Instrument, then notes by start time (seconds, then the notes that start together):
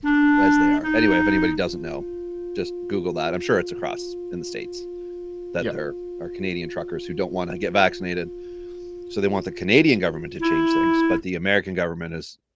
clarinet
0.03 D4
0.81 D#4
1.57 F4
10.39 E4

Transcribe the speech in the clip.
as they are. Anyway, if anybody doesn't know, just Google that. I'm sure it's across in the states that there are Canadian truckers who don't want to get vaccinated. So they want the Canadian government to change things, but the American government is